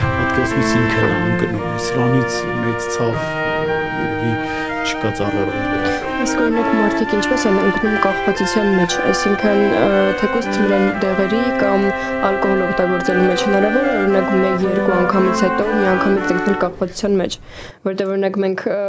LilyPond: <<
  \new Staff \with { instrumentName = "trumpet" } { \time 4/4 \tempo 4 = 115 c''2. d''4~ | d''2 dis''4 g''4~ | g''4 f''8 g''2~ g''8~ | g''8 a''2~ a''8 g''4 |
a''4 g''2 fis''4 | g''8 f''8 e''2.~ | e''4 g''4. f''8 e''4 | d''4 c''4 b'4 a'4 | }
  \new Staff \with { instrumentName = "oboe" } { \time 4/4 g'4 a'2 ais'4~ | ais'1~ | ais'2~ ais'8 d''4 c''8 | ais'8 a'4 d''2 c''8~ |
c''4 d''4 c''2 | b'4 g'2.~ | g'1~ | g'8 f'8 e'8 fis'8 g'4 fis'4 | }
  \new Staff \with { instrumentName = "cello" } { \time 4/4 e'2 f'2~ | f'2 dis'2~ | dis'2~ dis'8 d'4 dis'8~ | dis'8 e'4 f'4. g'4 |
f'2 e'4 d'8 c'8 | d'4 c'2.~ | c'4 d'8 c'8 d'4 c'4 | b4 c'4 d'8 e'8 fis'4 | }
  \new Staff \with { instrumentName = "double bass" } { \time 4/4 c'4 a4 f4 ais4~ | ais2 dis2~ | dis8 dis'4. d'8 c'8 b8 c'8~ | c'8 cis'4 d'4. e'4 |
f'4 b4 c'4 b4 | g4 c'2.~ | c'4 b2 c'4 | g4 a4 b8 cis'8 d'4 | }
>>